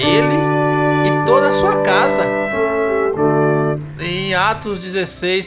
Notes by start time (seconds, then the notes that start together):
0.00 D3 D4 F#4 D5
1.24 G3 B4
1.88 E5
2.49 A3 C#4 A4
2.86 G4
3.14 D3 A3 F#4 D5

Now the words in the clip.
ele e toda a sua casa. Em Atos 16,